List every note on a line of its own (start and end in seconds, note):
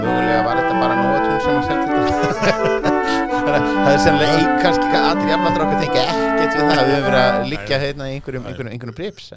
0.00 0.48 F#3
0.00 0.47 D#4
0.00 0.48 A4
0.00 0.49 F#5
0.47 0.71 E3
0.47 1.40 E4
0.47 0.71 G4
0.47 1.42 G5
0.71 0.94 F#3
0.71 0.95 A4
0.94 1.15 G3
0.94 1.87 B4
1.15 1.39 A3
1.41 1.64 B3
1.41 1.64 D4
1.41 2.32 F#5
1.64 1.86 C#4
1.64 1.87 E4
1.86 2.32 D4
1.86 2.11 F#4
1.86 2.09 A4
2.09 2.36 G#4
2.09 2.32 B4
2.32 2.80 A3
2.32 2.59 A4
2.32 2.57 C#5
2.32 2.79 E5
2.57 2.81 G4
2.57 2.81 B4
2.80 3.01 D4
2.80 3.04 F#4
2.80 3.27 A4
2.80 3.73 F#5
3.01 3.25 C#4
3.01 3.27 E4
3.27 3.49 B3
3.27 6.06 D4
3.27 4.20 B4
3.49 3.73 A3
3.73 4.20 G3
3.73 4.20 G5
4.20 4.42 D4
4.20 4.66 A4
4.20 4.65 F#5
4.42 4.63 C4
4.63 4.86 B3
4.63 5.13 B4
4.63 5.11 G5
4.90 5.11 A3
5.11 5.34 G3
5.11 5.61 C5
5.11 5.59 A5
5.36 5.59 F#3
5.59 5.84 G3
5.59 6.05 B4
5.59 5.82 G5
5.84 6.06 E3
5.84 6.07 F#5
6.05 6.53 A3
6.05 6.53 C#4
6.05 6.98 A4
6.05 6.53 E5
6.53 7.01 D3
6.53 6.75 D4
6.53 6.99 F#5
6.75 6.98 C#4
7.00 7.50 G3
7.00 7.48 B3
7.00 7.46 G4
7.00 7.47 D5